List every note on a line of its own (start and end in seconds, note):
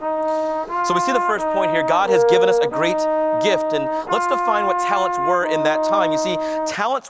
0.00 0.67 D#4
0.68 1.35 F4
1.36 2.03 D#4
2.04 2.71 A#3
2.71 4.05 D#4
4.07 5.41 F4
5.41 6.75 D#4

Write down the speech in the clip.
So we see the first point here God has given us a great gift. And let's define what talents were in that time. You see, talents